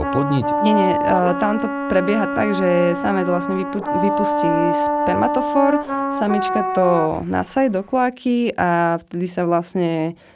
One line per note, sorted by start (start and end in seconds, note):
0.00 0.41 C#4
0.41 1.23 D4
1.25 3.82 C#4
3.84 5.85 D4
5.85 6.27 C#4
6.29 7.11 F#4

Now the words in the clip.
oplodniť? Nie, nie, uh, tam to prebieha tak, že samec vlastne vypu- vypustí spermatofor, samička to nasaj do kláky a vtedy sa vlastne,